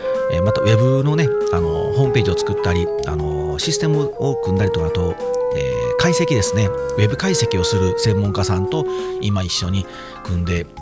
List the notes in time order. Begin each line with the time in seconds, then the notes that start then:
0.00 C5
1.03 G#4
3.08 F#4
3.61 G#4
4.15 A#4
5.17 B4
7.23 A#4
8.26 F#4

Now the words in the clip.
えまたウェブのねあのホームページを作ったりあのシステムを組んだりとかあと、えー、解析ですね。ウェブ解析をする専門家さんと今一緒に組んで、